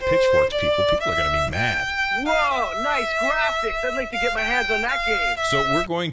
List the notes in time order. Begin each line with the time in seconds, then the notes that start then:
0.00 C5
0.51 D5
1.00 E5
1.52 G5
2.25 F5
2.50 E5
4.12 F5
4.37 G5
4.89 F5
5.36 E5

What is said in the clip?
pitchforks, people. People are going to be mad. Whoa, nice graphics. I'd like to get my hands on that game. So, we're going